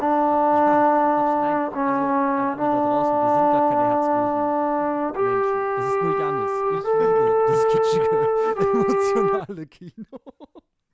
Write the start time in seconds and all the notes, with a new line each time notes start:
0.00 D4
1.74 C#4
2.56 D4
5.15 G4
6.84 A4
8.56 G4